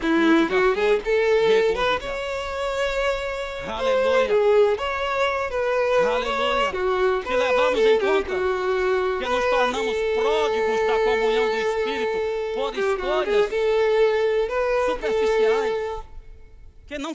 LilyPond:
\new Staff \with { instrumentName = "violin" } { \time 4/4 \tempo 4 = 120 e'4 fis'8 gis'8 a'4. b'8 | cis''2.~ cis''8 c''8~ | c''8 gis'4 cis''4. b'4~ | b'8 cis''4 fis'4 b'4 a'8 |
g'8 fis'2 b'4 a'8~ | a'1~ | a'4. g'8 fis'8 gis'8 a'4~ | a'4 b'4 a'2 | }